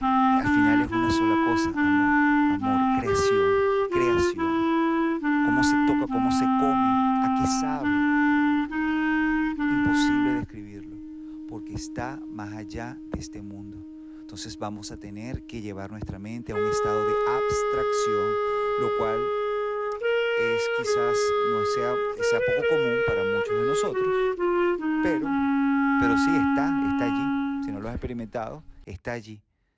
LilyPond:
\new Staff \with { instrumentName = "clarinet" } { \time 4/4 \tempo 4 = 69 c'8 d'8 e'4 d'4 c'8 g'8~ | g'8 f'8 e'4 d'4 c'4~ | c'4 d'4 dis'4 d'4 | dis'1~ |
dis'2. gis'4~ | gis'2. ais'4 | gis'4. ais'16 b'16 ais'4 gis'8 fis'8 | f'8 dis'8 cis'2. | }